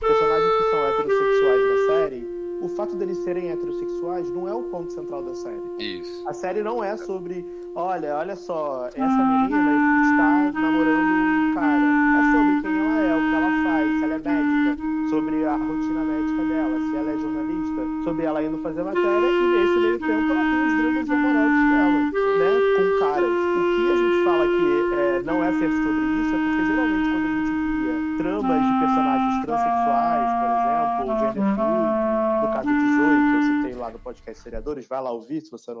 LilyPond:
\new Staff \with { instrumentName = "clarinet" } { \time 4/4 \tempo 4 = 57 a'4 g'4 f'2~ | f'1~ | f'8 c'8 d'4 dis'4 d'4 | dis'4. d'8 dis'2~ |
dis'2 f'4 dis'4 | d'4 g'4 f'2 | dis'2. c'4 | ais4. a16 g16 a4 d'4 | }